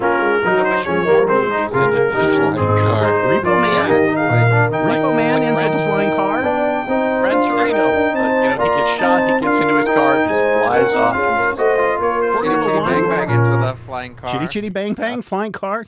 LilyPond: <<
  \new Staff \with { instrumentName = "trumpet" } { \time 4/4 \tempo 4 = 140 ais'4. c''8 cis''4 c''4 | ais'2 gis'4 c''4 | d''4 dis''8. f''4~ f''16 g''4~ | g''1~ |
g''4 f''4 g''4 a''4 | ais''4 a''4 f''4 g''4 | gis''4 fis''4 f''4 dis''4 | cis''8 c''8 cis''4 c''4 ais'4 | }
  \new Staff \with { instrumentName = "horn" } { \time 4/4 f'4 fis'4 gis'8 ais'4 gis'8~ | gis'4 g'4 dis'4 gis'8 c''8 | ais'8 gis'8 g'8. gis'16 ais'2~ | ais'2. d''4 |
c''4. ais'4. c''4 | d''4 c''4 ais'2 | c''4 ais'4 gis'8 ais'8 c''4 | ais'2 a'4 f'4 | }
  \new Staff \with { instrumentName = "trombone" } { \time 4/4 cis'4 dis'4 cis'8 ais8 c'8 dis'8 | f'8 ais8 dis'8 cis'8 c'4 dis'4 | f'4 ais8 dis'4 d'8 dis'4~ | dis'2. d'4 |
dis'4 f'4 dis'2 | f'4 dis'4 f'4 dis'4~ | dis'4 cis'8 dis'8 f'4 fis'8 f'8~ | f'4 fis'8 dis'8 c'8 cis'16 dis'16 cis'4 | }
  \new Staff \with { instrumentName = "tuba" } { \time 4/4 ais8 gis8 fis4 f8 g8 gis4 | cis4 dis4 gis,4 gis8 g8 | f4 dis4 ais,4 dis4~ | dis2 dis'4 b4 |
c'4 d'4 dis'8 d'8 c'4 | ais4 c'4 d'4 dis'4 | gis4 ais8 c'8 cis'4 a4 | ais4 dis4 f4 ais,4 | }
>>